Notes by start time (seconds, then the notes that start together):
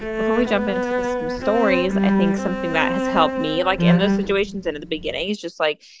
0.00 A3
0.45 B3
1.41 C4
1.90 G3
2.37 C4
3.78 F3
3.99 G3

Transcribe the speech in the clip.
before we jump into some stories, I think something that has helped me, like in those situations and at the beginning, is just like